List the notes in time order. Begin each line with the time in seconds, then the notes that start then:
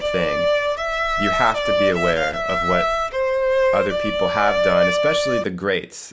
0.00 D5
0.77 E5
1.54 D5
1.95 E5
2.15 F5
2.32 E5
3.11 C5
3.89 D5